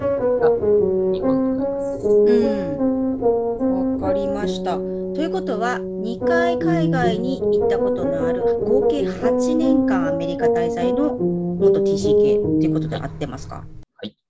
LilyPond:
\new Staff \with { instrumentName = "tuba" } { \time 4/4 \tempo 4 = 150 cis'8 b8 ais8 gis8 fis4 c'4 | cis'4 gis4 cis'4 c'4 | ais4 c'4 cis'4 fis4~ | fis2.~ fis8 b8~ |
b8 e4 fis4 gis8 ais8 b8 | cis'8 b8 ais8 gis8 ais8 fis8 b4 | c'4 cis'4 ais4 b4 | f4 g4 gis4 dis4 | }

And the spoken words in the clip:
が日本でございます。うん。わかりました。ということは、2回海外に行ったことのある合計8年間アメリカ滞在の 元 TCK ということで合ってますか？はい。